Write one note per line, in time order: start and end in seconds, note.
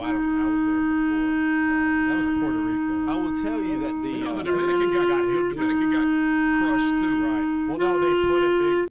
0.00 4.43 D#4
4.43 5.55 F4
5.55 7.76 D#4
7.76 8.87 F4